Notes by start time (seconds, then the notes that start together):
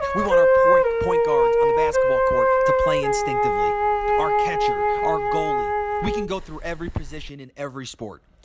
0.00 C#5
0.29 C5
0.83 A#4
1.92 C5
3.02 G#4